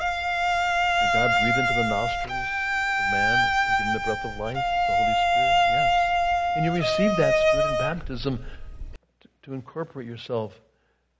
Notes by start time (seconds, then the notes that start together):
0.00 F5
2.28 G5
4.54 F5
6.80 D#5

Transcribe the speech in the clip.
Did God breathe into the nostrils of man and give him the breath of life, the Holy Spirit? Yes. And you receive that Spirit in baptism to, to incorporate yourself